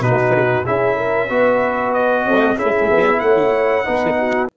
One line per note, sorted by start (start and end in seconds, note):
0.00 0.64 B2
0.00 0.64 D#4
0.00 0.65 F#4
0.00 0.65 B4
0.64 1.29 C#4
0.64 1.28 E4
0.64 0.95 G#4
0.64 1.93 E5
0.95 1.27 A#4
1.28 2.25 B3
1.28 2.57 F#4
1.28 2.23 B4
1.93 2.57 D#5
2.25 2.57 C4
2.25 2.55 A4
2.55 2.89 C#4
2.55 3.84 E4
2.55 3.19 G#4
2.55 3.19 E5
2.90 3.21 B3
3.19 3.84 A3
3.19 3.85 C#5
3.19 4.47 F#5
3.84 4.49 B3
3.84 4.48 D#4
3.84 4.17 B4
4.18 4.49 F#4